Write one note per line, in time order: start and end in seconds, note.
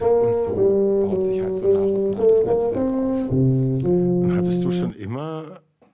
0.00 0.55 A#3
0.56 1.10 G3
1.10 1.62 F#3
1.62 2.16 G3
2.18 2.45 A3
2.46 2.74 A#3
2.74 3.29 C4
3.30 3.83 C3
3.83 4.90 F3